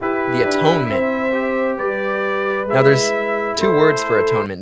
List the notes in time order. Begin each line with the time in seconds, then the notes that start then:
0.00 E4 G4 B4
0.43 D4
0.85 C4 C5 E5
1.32 G4
1.77 G3 B4 D5
2.65 G#3 E4 E5
3.56 A3 A4 C5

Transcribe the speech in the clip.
the atonement. Now there's two words for atonement.